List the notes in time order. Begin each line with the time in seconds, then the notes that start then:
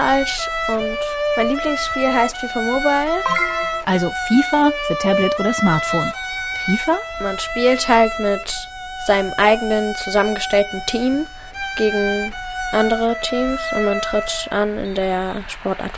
0.00 F#5
0.37 E5
0.78 D5
1.54 E5
2.33 F#5
3.06 E5
3.88 F#5
4.63 D5
5.37 E5
6.13 F#5
6.92 E5
8.48 F#5
11.53 G5
12.31 F#5
13.08 E5